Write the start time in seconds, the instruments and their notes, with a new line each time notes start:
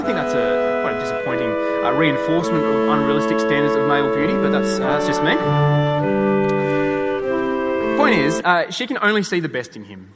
0.00 double bass G#3, saxophone B3, clarinet B4 E5
1.23 saxophone E4, clarinet D5
2.41 double bass A3, clarinet A4 C#5
4.23 double bass G3
4.81 double bass F#3, saxophone D4, clarinet D5
5.44 double bass D3
6.00 double bass G3, clarinet G4 B4
6.62 double bass D4
7.20 double bass C4, saxophone E4, clarinet C5
7.81 double bass A3